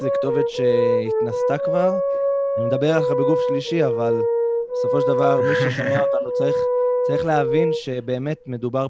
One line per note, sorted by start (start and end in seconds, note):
0.00 0.25 C#5
0.25 0.51 A#4
0.53 1.05 B4
1.05 1.29 A4
1.29 1.55 B4
1.55 2.85 C#5
2.85 3.63 B4
3.65 4.68 A#4
4.68 5.72 B4
5.75 6.24 C#5
6.24 7.29 B4
7.31 7.83 A#4